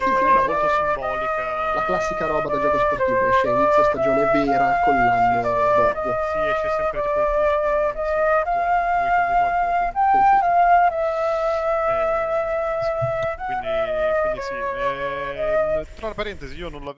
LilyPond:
\new Staff \with { instrumentName = "flute" } { \time 4/4 \tempo 4 = 121 c''4 d''4 dis''2~ | dis''4 d''4 c''4 d''4 | e''4 f''2 d''4 | dis''2 d''2 |
dis''4 f''2. | g''4 f''4 e''2~ | e''2. fis''8 e''8 | dis''4 cis''2 dis''4 | }